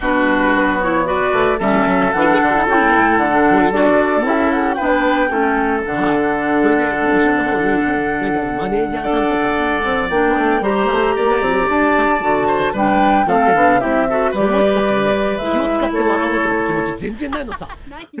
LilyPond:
<<
  \new Staff \with { instrumentName = "flute" } { \time 4/4 \tempo 4 = 113 b'4. cis''8 d''4 e''4 | fis''4 g''4 fis''4 d''4 | e''8 fis''8 g''2 fis''4~ | fis''1~ |
fis''2. g''4 | ais''2 a''2 | g''4 f''4 e''4 d''4~ | d''4 e''4 cis''2 | }
  \new Staff \with { instrumentName = "oboe" } { \time 4/4 fis'2 b'4 a'4~ | a'1~ | a'4 b'4 a'2~ | a'1~ |
a'4 d''2. | c''4 d''2~ d''8 c''8 | b'4 a'4 g'8 a'8 b'4~ | b'2 a'2 | }
  \new Staff \with { instrumentName = "clarinet" } { \time 4/4 d'4. e'8 fis'4 cis'4 | d'4 e'4~ e'16 d'8. fis'4 | e'4 d'4 cis'4 d'4~ | d'1~ |
d'4 a'2 d'4 | g'2. fis'4 | d'4 c'8 d'8 e'8 fis'8 g'4~ | g'4 e'2. | }
  \new Staff \with { instrumentName = "bassoon" } { \time 4/4 b,4 b4. a8 g8 fis8 | e8 d8 cis8 a,8 d4 d'4 | cis'4 b4 a4 d4~ | d1~ |
d4 d'4. c'8 ais8 a8 | g8 a8 ais8 c'8 d'4 d4 | g4 a8 b8 c'4 g4~ | g4 gis4 a2 | }
>>